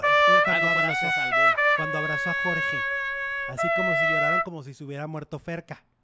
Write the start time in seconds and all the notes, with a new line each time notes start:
0.02 D5
0.44 E5
0.89 F#5
1.32 E5
1.57 D5
1.77 C#5
3.57 E5